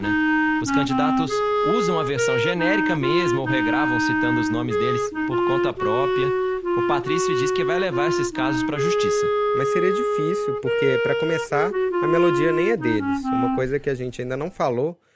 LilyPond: \new Staff \with { instrumentName = "clarinet" } { \time 4/4 \tempo 4 = 141 dis'4. cis'8 c'4 gis'4~ | gis'4 ais'4 dis'4 f'4 | dis'2. gis'4 | dis'8 f'4 fis'2 f'8~ |
f'8 fis'2 f'4 dis'8~ | dis'8 gis'2.~ gis'8~ | gis'4 ais'2 gis'8 fis'8 | f'2 dis'8 cis'8 c'4 | }